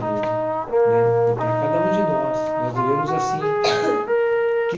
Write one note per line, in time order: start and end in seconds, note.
0.00 0.67 D#4
0.68 1.36 A#3
1.39 2.73 D#4
2.75 3.07 F4
3.07 3.40 F#4
3.40 4.07 G#4
4.07 4.74 A#4